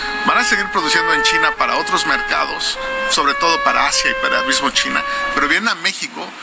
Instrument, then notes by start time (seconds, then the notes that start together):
oboe
0.00 G#4
0.79 A4
1.56 G#4
2.75 C5
3.16 C#5
3.92 C5
4.73 C#5